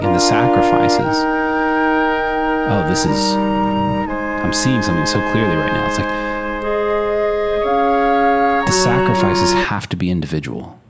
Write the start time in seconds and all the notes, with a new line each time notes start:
0.00 D4 F4 A#4 F5
1.00 D#4 G5
3.05 G3 A#5
4.06 G#3 C5 G#5
6.61 G#4 D#5
7.60 C#4 C#5 F5
8.61 F#3 F#4 A#5
9.16 F4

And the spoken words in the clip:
And the sacrifices, oh, this is I'm seeing something so clearly right now. It's like the sacrifices have to be individual.